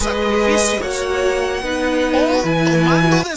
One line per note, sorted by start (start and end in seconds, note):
0.00 0.78 G#3
0.00 0.80 G#4
0.00 0.81 B4
0.00 0.82 D#5
0.81 1.61 A#3
0.81 1.62 F#4
0.81 1.62 C#5
0.81 2.44 F#5
1.61 2.43 B3
1.61 2.43 D#4
1.61 3.23 B4
2.43 3.23 E3
2.43 3.23 E4
2.43 3.23 G#5